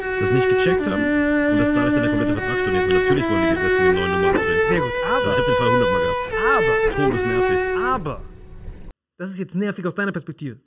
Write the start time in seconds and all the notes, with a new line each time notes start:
0.00 F#4
0.78 D4
2.36 F#4
3.17 E4
3.55 F#4
3.94 G4
4.36 A4
4.76 B4
6.31 A4
6.90 G4
7.12 F#4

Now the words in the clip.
das nicht gecheckt haben und dass dadurch dann der komplette Vertrag storniert. Und natürlich wollen die dir deswegen eine neue Nummer andrehen. Sehr gut. Aber, Also ich habe den Fall 100 Mal gehabt. aber, Todesnervig. aber, das ist jetzt nervig aus deiner Perspektive.